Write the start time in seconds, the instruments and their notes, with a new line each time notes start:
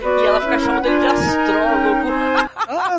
0.00 bassoon B3, clarinet F#4, oboe B4, flute D5
0.39 bassoon C#4, clarinet E4, flute E5
0.61 oboe A#4, flute F#5
0.80 bassoon D4, clarinet F4, oboe B4, flute G#5
1.01 oboe A#4
1.23 clarinet D#4, bassoon D#4
1.63 bassoon C#4, flute G5
2.06 bassoon C4, oboe C5, flute G#5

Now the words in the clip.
e ela fica chamando ele de astrólogo. ah,